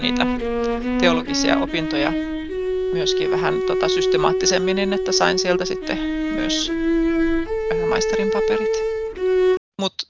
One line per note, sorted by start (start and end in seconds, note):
0.00 0.40 B3
0.40 0.81 A#3
0.81 1.23 B3
1.26 1.67 C#4
1.67 2.49 D#4
2.49 5.81 F#4
5.81 6.65 D#4
6.67 7.46 E4
7.46 9.12 A4
9.16 9.57 F#4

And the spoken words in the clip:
niitä teologisia opintoja myöskin vähän tota systemaattisemmin, niin että sain sieltä sitten myös maisterin paperit. Mutta